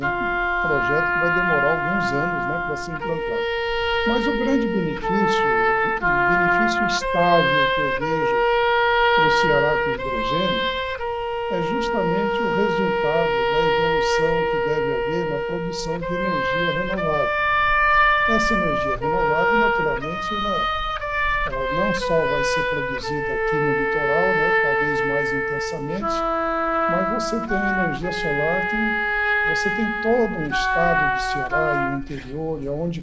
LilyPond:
\new Staff \with { instrumentName = "oboe" } { \time 4/4 \tempo 4 = 60 f'2. ais'4~ | ais'4 a'4 f'4 c''4 | ais'2 c''4 ais'4~ | ais'1 |
c''4 d''2 ais'4 | dis''4 d''8 c''8 b'4 a'4~ | a'2 e'4. fis'8 | gis'2~ gis'8 fis'4 f'8 | }